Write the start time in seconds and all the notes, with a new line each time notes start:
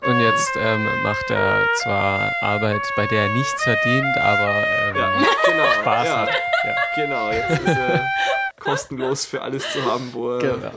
0.02 C#5
0.45 C5
1.35 A#4
1.79 F5
2.70 C#5
3.58 D#5
4.03 F5
4.47 D#5
4.93 C#5
5.37 D#5
5.82 F5
7.64 G5